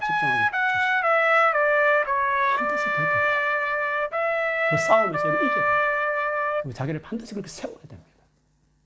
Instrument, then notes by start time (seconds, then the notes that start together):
trumpet
0.00 G#5
0.52 F#5
1.03 E5
1.53 D5
2.06 C#5
2.57 D5
4.11 E5
5.13 D5